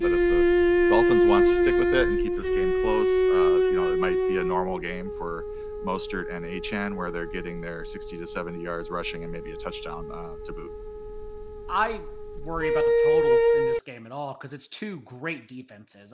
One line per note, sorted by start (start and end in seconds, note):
0.01 2.41 F4
2.42 4.79 F#4
4.79 12.59 G#4
12.60 13.79 A#4